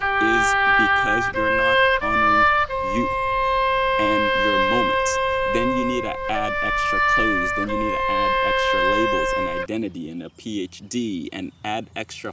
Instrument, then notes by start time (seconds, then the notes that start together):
oboe
0.00 G4
1.33 C5
2.00 D5
2.68 C5
6.33 D5
7.67 C5